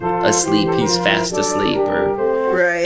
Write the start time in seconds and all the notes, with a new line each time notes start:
0.00 F3 F4 A4 C5
0.41 E3 G4
0.65 A4
0.79 A#4
0.87 F3 F4
1.07 E4
1.29 F#3 D4 A4 D5
1.72 G3 G4 A#4
2.16 A3 C4 C5
2.41 F#4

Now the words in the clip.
asleep, he's fast asleep, or Right.